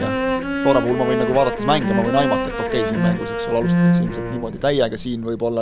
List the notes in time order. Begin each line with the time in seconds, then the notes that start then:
0.00 C4
0.42 C#4
0.89 A3
1.36 A#3
1.58 G#3
1.83 G3
2.05 C4
2.50 A#3
2.70 A3
2.96 F3
3.15 A#3
3.62 F3
4.08 A#2